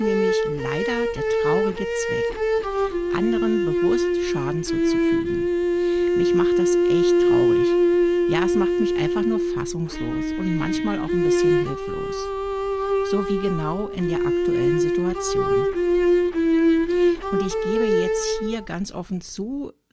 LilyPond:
\new Staff \with { instrumentName = "viola" } { \time 4/4 \tempo 4 = 103 a'4 ais'4 a'4 ais'4 | a'8 g'8 f'2. | e'4 f'2.~ | f'1~ |
f'4 dis'2 f'4 | g'1 | f'2 g'4 f'4 | e'4 f'8 g'8 a'2 | }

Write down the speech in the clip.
nämlich leider der traurige Zweck, anderen bewusst Schaden zuzufügen. Mich macht das echt traurig. Ja, es macht mich einfach nur fassungslos und manchmal auch ein bisschen hilflos. So wie genau in der aktuellen Situation. Und ich gebe jetzt hier ganz offen zu,